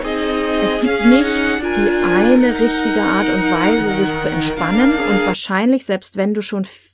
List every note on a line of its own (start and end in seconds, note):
0.00 0.81 C4
0.00 0.79 D#4
0.00 1.61 G#4
0.00 0.83 D#5
0.82 1.58 C#4
0.82 1.20 C#4
0.82 1.23 F5
1.20 1.59 D#4
1.20 1.62 F#5
1.58 2.37 D4
1.58 2.39 F4
1.58 4.95 A#4
1.58 2.39 G#5
2.39 3.77 D#4
2.39 4.56 D#4
2.39 4.56 F#5
3.79 4.57 D#3
4.56 5.34 A#3
4.56 5.34 D4
4.56 5.34 F5
4.95 5.34 G#4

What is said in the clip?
es gibt nicht die eine richtige Art und Weise, sich zu entspannen. Und wahrscheinlich, selbst wenn du schon